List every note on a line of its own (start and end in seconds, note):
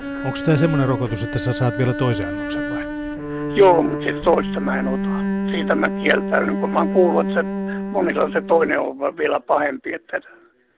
0.00 1.05 C#4
1.07 3.16 D4
3.16 4.22 D3
4.23 8.69 G3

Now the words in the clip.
Onko tämä semmoinen rokotus, että sä saat vielä toisen annoksen vai? Joo, mutta sitä toista mä en ota. Siitä mä kieltäydyn, kun mä oon kuullut, että se, monilla se toinen on vielä pahempi, että